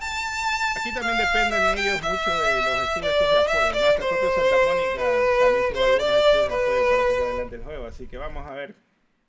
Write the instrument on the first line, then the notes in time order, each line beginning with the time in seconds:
violin
0.00 A5
1.01 F5
1.50 E5
1.76 G5
2.02 E5
3.02 D5
3.47 E5
3.73 D5
4.00 C5
4.97 B4
5.75 C5
5.99 D5
6.49 B4